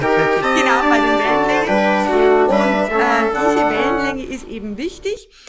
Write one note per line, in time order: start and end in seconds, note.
0.00 0.41 D#4
0.00 1.23 G4
0.00 0.43 A#4
0.00 0.41 G5
0.41 0.81 C4
0.41 0.81 D#5
0.41 1.66 A5
0.81 1.23 D4
0.81 1.44 D5
1.23 1.67 D3
1.23 1.65 F#4
1.48 1.67 C5
1.65 2.09 G3
1.65 2.90 D4
1.65 2.08 B4
1.65 2.05 G5
2.05 2.48 A3
2.05 2.49 F#4
2.05 2.46 F#5
2.48 2.88 G3
2.48 2.89 B4
2.48 3.33 E5
2.88 3.30 A3
2.88 3.32 C#4
2.88 4.14 A4
3.32 4.17 D3
3.32 3.74 D4
3.32 4.17 F#5
3.75 4.16 C#4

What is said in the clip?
Bei genau, bei den Wellenlängen. Und äh, diese Wellenlänge ist eben wichtig.